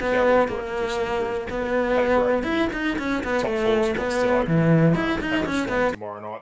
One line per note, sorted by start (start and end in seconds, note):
0.00 0.48 B3
0.48 1.47 A#3
1.50 2.43 B3
2.43 2.68 E4
2.72 2.97 D#4
2.98 3.23 C#4
3.23 3.45 B3
3.45 3.94 A3
3.97 4.46 B3
4.47 4.95 E3
4.95 5.19 E4
5.20 5.45 D#4
5.45 5.68 C#4
5.68 5.93 B3